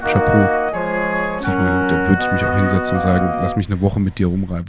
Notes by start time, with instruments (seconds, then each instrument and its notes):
0.00 bassoon D#3, clarinet A#3, oboe F#4, flute D#5
0.71 bassoon F3, clarinet G#3, oboe G#4, flute C#5
1.40 bassoon F#3, clarinet C#4, oboe F#4, flute A#4
2.15 bassoon B2, clarinet B3, flute D#5
2.90 clarinet A#3